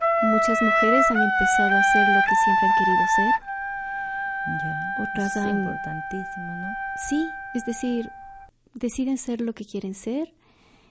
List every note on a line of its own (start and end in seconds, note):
0.00 1.13 E5
1.14 1.70 F#5
1.70 2.26 G5
2.26 3.40 A5
3.40 8.49 G5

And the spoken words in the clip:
muchas mujeres han empezado a hacer lo que siempre han querido ser Ya. Otras es han- importantísimo, ¿no? Sí, es decir, deciden ser lo que quieren ser